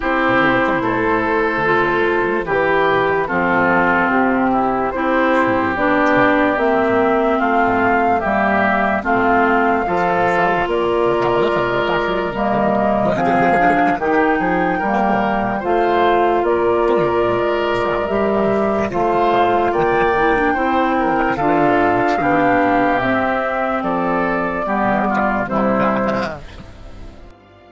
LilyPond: <<
  \new Staff \with { instrumentName = "flute" } { \time 4/4 \tempo 4 = 73 c''2. b'4 | a'4 g'4 c''4 d''4 | e''4 f''4 e''4 f''4~ | f''4 d''2 dis''4 |
f''4 g''2 f''4 | d''2 e''4 f''4 | g''2 f''2 | e''4 d''2 c''4 | }
  \new Staff \with { instrumentName = "oboe" } { \time 4/4 g'4 a'2 g'4 | f'4. e'8 g'2~ | g'4 f'4 g'4 f'4 | a'4 ais'2. |
gis'4 g'8 gis'8 ais'4 c''4 | ais'2. c''4 | d''4 c''8 ais'8 a'4 g'4~ | g'4 a'4 g'8 f'8 e'4 | }
  \new Staff \with { instrumentName = "clarinet" } { \time 4/4 e'2 f'4 g'4 | c'2 e'4 d'4 | c'2 ais4 c'4 | f'2. ais4 |
c'8 d'8 dis'4 ais4 f'4~ | f'2 g'4 f'4~ | f'8 e'16 d'16 e'4 f'4 d'4 | c'2 b4 g4 | }
  \new Staff \with { instrumentName = "bassoon" } { \time 4/4 c'4 a2 e4 | f4 c4 c'4 b4 | ais4 a4 g4 a4 | f4 ais4 gis4 g4 |
f4 dis8 f8 g4 a4 | ais4 gis4 g4 a4 | ais4 c'4 d'4 b4 | c'4 f4 g4 c4 | }
>>